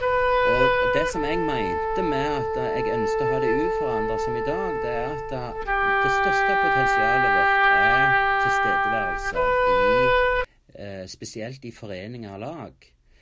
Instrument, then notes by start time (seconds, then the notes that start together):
oboe
0.00 B4
1.13 A4
5.65 G4
9.34 B4